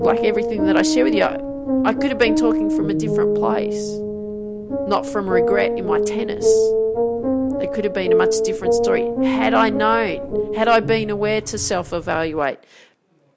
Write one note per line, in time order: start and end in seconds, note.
0.00 0.56 A#3
0.57 1.11 D#4
1.11 1.66 C#4
1.66 1.94 C4
1.96 2.23 C#4
2.25 2.80 D#4
2.80 3.05 D#3
3.05 4.69 G#3
4.69 5.25 C#4
5.29 5.83 A#3
5.83 6.38 G#3
6.40 6.94 A3
6.94 7.22 A#3
7.22 7.50 C4
7.50 8.04 C#4
8.04 8.60 A3
8.63 9.15 A#3
9.15 9.71 C4
9.72 10.28 C#4
10.31 10.83 G#3
10.83 11.39 C#3